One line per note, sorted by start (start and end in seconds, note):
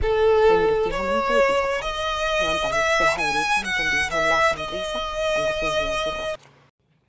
0.02 0.90 A4
0.90 1.81 C#5
1.81 2.72 D#5
2.72 3.17 E5
3.17 3.63 G#5
3.64 4.10 F#5
4.10 4.55 E5
4.56 6.36 D#5